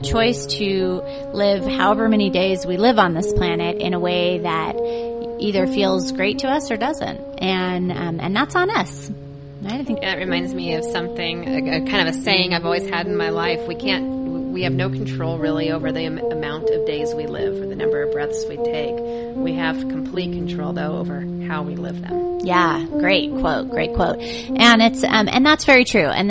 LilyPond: \new Staff \with { instrumentName = "tuba" } { \time 4/4 \tempo 4 = 76 cis4 cis'4 c'4 cis'4 | gis2 ais4 c'4 | cis'2 cis2~ | cis8 cis'8 c'8 ais4 c'4 f8 |
g8 gis8 ais8 c'4 c4 d'8 | c'8 ais8 a8 ais8 g8 a4 ais8~ | ais8 c'4 f2~ f8 | f'8 e'8 d'8 c'8 ais4 c'4 | }